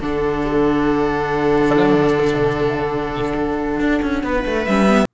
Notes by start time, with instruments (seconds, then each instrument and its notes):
0.00 cello D3, viola D4 A4, violin F#5
3.79 cello D4
4.02 cello C#4
4.23 cello B3, viola B4
4.45 cello A3
4.65 cello G3, viola C#4, violin E5
4.88 viola B3